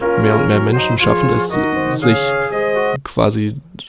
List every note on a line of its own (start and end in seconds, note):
0.00 0.24 A#3
0.00 0.74 C#4
0.00 0.50 F4
0.00 0.72 A#4
0.26 0.50 G#3
0.50 1.00 F#3
0.50 1.00 F#4
0.72 0.99 D#4
0.72 0.97 C5
0.97 1.51 F3
0.97 1.49 F4
0.97 1.51 G#4
0.97 1.47 C#5
1.49 2.02 D#3
1.49 1.99 F#4
1.49 1.73 A#4
1.49 1.99 D#5
1.73 1.98 C5
1.99 2.50 C#3
1.99 2.74 G#4
1.99 2.49 C#5
1.99 2.51 F5
2.50 2.96 G#3
2.50 2.96 C5
2.50 2.96 D#5
2.74 2.96 F#4